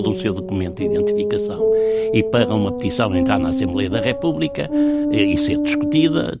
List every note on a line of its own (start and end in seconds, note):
0.00 0.78 F#3
0.78 1.56 G#3
1.57 2.34 A3
2.34 3.11 B3
3.11 3.89 C4
3.91 4.69 C#4
4.69 6.25 D4